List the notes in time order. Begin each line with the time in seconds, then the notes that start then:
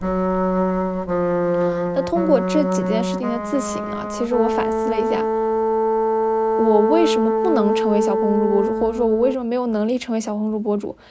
0.01 F#3
1.06 F3
2.14 F#3
3.21 G#3
4.29 A3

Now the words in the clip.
那通过这几件事情的自省呢？其实我反思了一下，我为什么不能成为小红书博主，或者说我为什么没有能力成为小红书博主？